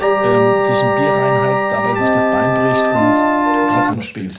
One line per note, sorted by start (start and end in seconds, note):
0.00 1.98 G3
0.00 2.94 G4
0.00 1.98 D5
0.00 1.94 A#5
1.94 2.97 C4
1.94 3.45 D#5
1.94 3.91 A5
2.94 3.93 D4
2.94 3.92 F4
3.45 3.70 A#4
3.70 3.93 F5